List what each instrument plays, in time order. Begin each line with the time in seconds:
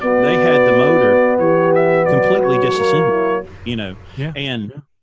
0.00 trombone B3, tuba B3, horn F#4, trumpet D5
1.38 tuba E3, horn G4, trumpet C#5
1.74 trumpet E5
2.05 tuba F#3, horn F#4, trumpet D5
2.43 trumpet C#5
2.75 trombone A#3
3.07 horn E4